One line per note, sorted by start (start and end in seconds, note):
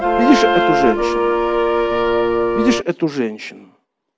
0.00 0.96 A3
0.00 2.81 F4
0.00 0.94 C5
0.00 0.94 F5
0.95 1.88 A#3
0.95 2.81 A#4
0.95 2.81 D5
1.88 2.81 A#2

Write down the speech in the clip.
видишь эту женщину? Видишь эту женщину?